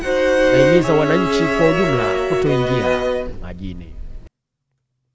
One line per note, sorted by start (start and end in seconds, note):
0.00 0.85 D#4
0.00 0.83 F#4
0.00 0.82 C5
0.00 0.81 F#5
0.82 1.64 C#4
0.82 1.64 G#4
0.82 2.44 C#5
0.82 2.45 E5
1.64 2.45 A#3
1.64 3.27 F#4
2.45 3.28 B3
2.45 3.27 B4
2.45 3.26 D#5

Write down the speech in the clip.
zinahimiza wananchi kwa ujumla kutoingia majini.